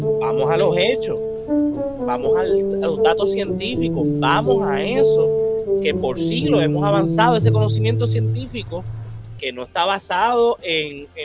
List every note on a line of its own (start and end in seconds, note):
0.00 1.47 A3
1.47 1.72 D4
1.75 1.99 C#4
1.99 2.23 B3
2.24 2.47 A3
2.47 2.96 G3
2.96 3.19 A3
3.19 3.43 G3
3.47 3.72 F#3
3.74 3.97 E3
3.97 4.44 D3
4.44 4.93 G3
4.94 5.66 A3
5.66 5.90 G3
5.91 6.16 F#3
6.16 6.40 E3
6.41 6.90 D3
6.90 7.39 E3
7.41 8.39 A2